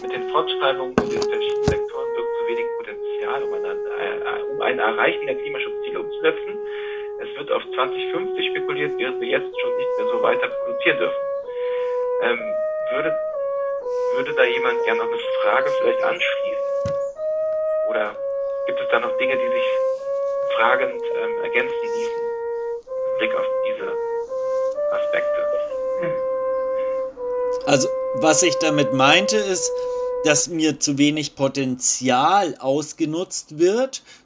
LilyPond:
\new Staff \with { instrumentName = "horn" } { \time 4/4 \tempo 4 = 63 fis'4 gis'4 ais'4 gis'4~ | gis'1 | fis'2 b'4 cis''4 | b'4 dis''4 cis''8 b'8 ais'4 |
c''4 cis''4 dis''4 cis''4 | c''4 cis''4 ais'2 | c''4 ais'8 c''8 d''4 c''4~ | c''8 b'8 c''2 b'4 | }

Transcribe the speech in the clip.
Mit den Fortschreibungen in den verschiedenen Sektoren wirkt zu wenig Potenzial, um ein, äh, um ein Erreichen der Klimaschutzziele umzusetzen. Es wird auf 2050 spekuliert, während wir jetzt schon nicht mehr so weiter produzieren dürfen. Ähm, würde, würde da jemand gerne noch eine Frage vielleicht anschließen? Oder gibt es da noch Dinge, die sich fragend ähm, ergänzen ließen? Blick auf diese Aspekte. Also, was ich damit meinte, ist, dass mir zu wenig Potenzial ausgenutzt wird